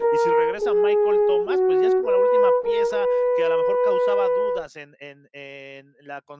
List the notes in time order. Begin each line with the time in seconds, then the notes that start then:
0.00 A#4
0.58 G#4
1.45 F#4
2.03 B4
2.63 A#4
2.90 B4